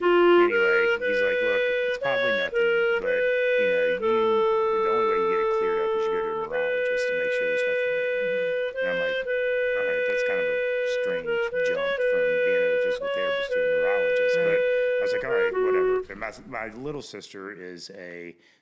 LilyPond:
\new Staff \with { instrumentName = "clarinet" } { \time 4/4 \tempo 4 = 120 f'4 ais'4 b'2 | cis''4 ais'4 b'2 | a'1~ | a'4 b'2.~ |
b'4. c''4 b'4.~ | b'2~ b'8 ais'8 b'8 cis''8 | b'2 cis''4 b'4~ | b'2~ b'8 ais'8 fis'4 | }